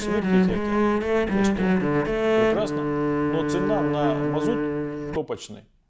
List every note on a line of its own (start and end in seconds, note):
0.00 0.23 G#3
0.23 0.48 F#3
0.54 1.01 G#3
1.01 1.27 A3
1.29 1.55 G3
1.58 1.80 F#3
1.80 2.05 D3
2.05 2.56 A3
2.57 5.13 D3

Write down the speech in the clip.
Сибирь, Тихий океан, ВСТО. Прекрасно. Но цена на мазут топочный,